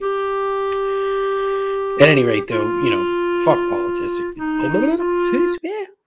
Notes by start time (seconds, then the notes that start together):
0.00 G4
2.48 F4
4.35 D#4
4.96 F4